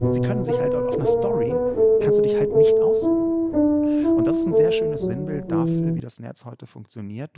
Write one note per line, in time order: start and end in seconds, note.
0.00 0.47 B2
0.47 0.97 B3
1.02 1.49 A#3
1.49 1.74 B3
1.75 1.99 A3
1.99 2.49 G#3
2.52 3.01 A3
3.01 3.51 E4
3.52 4.02 D4
4.02 4.50 E4
4.50 5.00 A3
5.00 5.48 F#3
5.48 5.98 E3